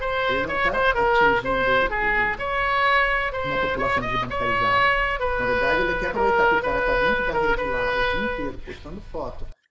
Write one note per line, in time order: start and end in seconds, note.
0.00 0.47 C5
0.48 0.71 C#5
0.73 0.94 C5
0.94 1.41 A#4
1.44 1.90 C5
1.90 2.37 G#4
2.39 3.32 C#5
3.32 3.78 C5
3.78 4.01 C#5
4.01 4.24 D#5
4.30 5.19 C#5
5.19 6.14 B4
6.15 6.62 A#4
6.62 7.33 B4
7.33 7.56 A#4
7.57 8.51 B4